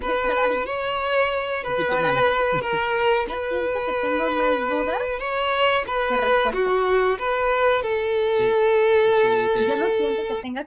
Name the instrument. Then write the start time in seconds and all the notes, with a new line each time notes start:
violin
0.01 B4
0.66 C#5
1.63 B4
2.61 A#4
3.28 B4
5.19 C#5
5.87 B4
6.53 F#4
7.19 B4
7.82 A4